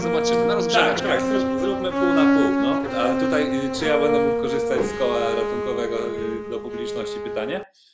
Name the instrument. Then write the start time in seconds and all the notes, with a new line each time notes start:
double bass
0.00 A#3
0.97 C4
1.90 C#4
2.86 C4
3.82 A#3
4.79 G#3